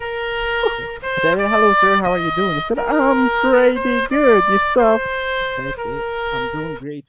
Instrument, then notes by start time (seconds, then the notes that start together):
oboe
0.00 A#4
1.02 C5
1.38 D5
2.03 D#5
2.76 A#4
3.74 C5
4.10 D5
4.77 C5
5.77 A#4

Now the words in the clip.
Eh, hello, sir. How are you doing? I'm pretty good. Yourself? Lately, I'm doing great.